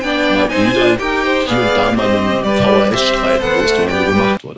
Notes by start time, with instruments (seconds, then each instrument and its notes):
0.00 cello B3, viola D4, violin D5 G5
0.48 cello C4, viola D#4, violin C5 G#5
0.72 cello D4, viola F4
0.98 cello D#4, viola G4, violin A#4 G5
1.23 violin C5
1.44 cello B3, viola G#4, violin D5 F5
1.94 cello C4, viola G4, violin C5 D#5
2.43 cello G3, violin B4 D5
2.92 cello C4, violin C5 E5
3.39 cello B3, viola A4, violin F#5
3.63 cello A3
3.87 cello B3, viola G4, violin D5 G5
4.13 cello G3, violin B4